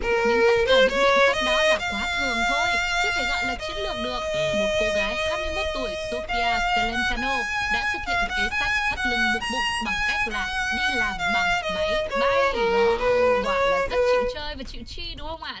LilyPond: \new Staff \with { instrumentName = "violin" } { \time 4/4 \tempo 4 = 134 ais'4. c''8 cis''4 dis''4 | f''1 | dis''1~ | dis''2 f''4. fis''8 |
gis''2 f''8 fis''8 gis''4 | fis''4 ais''4 gis''4 fis''4~ | fis''4 f''4 dis''4 cis''4 | ais'4 b'4 cis''4 b'4 | }